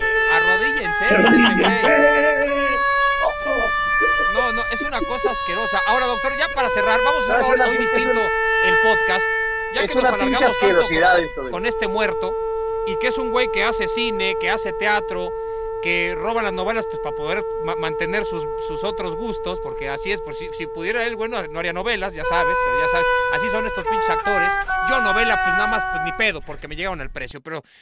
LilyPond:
\new Staff \with { instrumentName = "oboe" } { \time 4/4 \tempo 4 = 73 a'4 gis'4 a'4 cis''4 | d''2 cis''2 | b'4 a'2. | b'2 a'2~ |
a'1~ | a'1~ | a'2. b'4~ | b'4 a'8 g'8 fis'2 | }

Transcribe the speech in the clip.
Arrodíllense, Arrodíllense. No, no, es una cosa asquerosa. Ahora, doctor, ya para cerrar, vamos a hacer hoy distinto el podcast, ya que nos alargamos tanto con, este muerto, y que es un güey que hace cine, que hace teatro, que roba las novelas pues para poder mantener sus, sus, otros gustos, porque así es, por si, si, pudiera él, bueno, no haría novelas, ya sabes, ya sabes, así son estos pinches actores. Yo novela, pues nada más, pues ni pedo, porque me llegaron al precio, pero